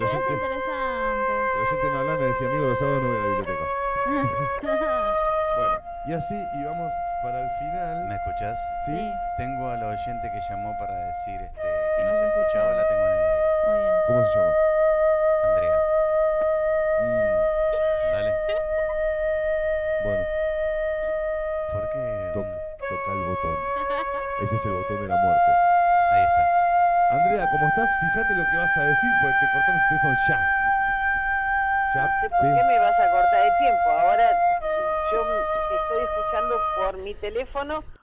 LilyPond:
\new Staff \with { instrumentName = "flute" } { \time 4/4 \tempo 4 = 52 c''2. cis''4 | dis''4 f''2.~ | f''2 dis''2~ | dis''1~ |
dis''2.~ dis''8. cis''16~ | cis''4.~ cis''16 f''2 g''16~ | g''1 | f''2 dis''2 | }